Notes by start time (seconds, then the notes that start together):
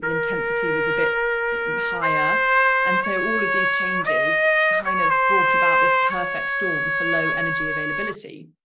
0.02 A#4
2.02 C5
3.02 C#5
4.04 D#5
4.84 C#5
5.10 C5
6.09 C#5